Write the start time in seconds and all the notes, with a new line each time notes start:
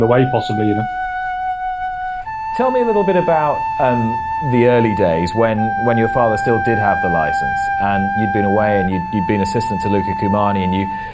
0.00 F#5
2.24 A5
5.56 G5
8.90 A5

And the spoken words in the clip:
the way, possibly, you know. Tell me a little bit about um, the early days when, when your father still did have the license and you'd been away and you'd, you'd been assistant to Luca Cumani and you,